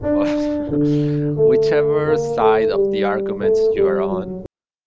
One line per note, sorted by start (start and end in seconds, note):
0.02 0.68 D4
0.68 1.36 D3
1.36 2.04 A3
2.07 2.40 A#3
2.40 2.72 A3
2.72 3.40 G3
3.41 3.75 A3
3.77 4.09 G3
4.09 4.43 F#3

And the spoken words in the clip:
Or whichever side of the arguments you are on,